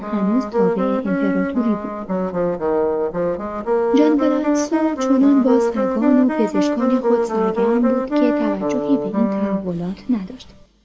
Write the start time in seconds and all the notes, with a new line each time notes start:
0.00 G#3
0.51 A#3
0.76 C4
1.03 C#4
1.53 G#3
2.08 F#3
2.31 F3
2.58 D#3
3.13 F3
3.37 G#3
3.65 A#3
4.17 C4
4.41 D4
4.71 D#4
4.96 C4
5.20 G#3
5.45 A#3
5.75 C4
5.99 D4
6.28 D#4
6.52 D4
6.78 C4
7.02 A#3
7.27 A3
7.54 A#3
7.81 C4
8.09 D4
8.58 D3
9.12 G3